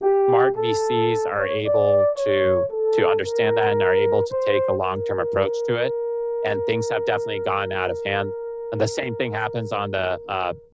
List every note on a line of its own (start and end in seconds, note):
0.01 0.55 G4
0.55 1.35 A4
1.36 1.63 C#5
1.64 2.15 D5
2.15 2.69 C#5
2.69 3.23 A4
3.23 4.30 A#4
4.30 4.82 C5
4.82 10.71 A#4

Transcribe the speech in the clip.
smart VCs are able to to understand that and are able to take a long-term approach to it. And things have definitely gone out of hand. And the same thing happens on the uh,